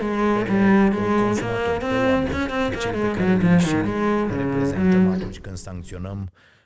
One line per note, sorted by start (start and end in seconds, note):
0.00 0.45 G#3
0.49 0.91 G3
0.91 1.37 G#3
1.41 1.81 A#3
1.81 2.26 C4
2.32 2.49 C#4
2.49 2.72 C4
2.74 2.93 A#3
2.93 3.16 G#3
3.18 3.41 F#3
3.42 3.63 F3
3.63 3.84 D#3
3.84 4.29 G#3
4.30 4.75 C#3
4.75 5.20 F#3